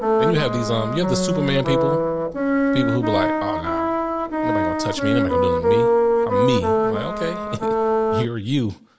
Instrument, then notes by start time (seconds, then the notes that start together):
bassoon
0.00 A3
0.34 G#3
1.00 F#3
1.62 E3
2.33 C#4
3.01 D#4
3.63 E4
4.30 D#4
4.96 C#4
5.27 B3
5.62 A#3
6.28 B3
6.61 A3
6.92 G#3
7.59 A3